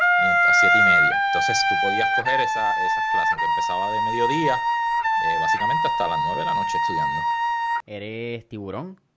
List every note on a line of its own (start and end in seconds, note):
0.00 1.11 F5
1.11 2.22 G5
2.24 3.35 A5
3.37 5.03 A#5
5.03 5.59 A5
5.59 7.80 A#5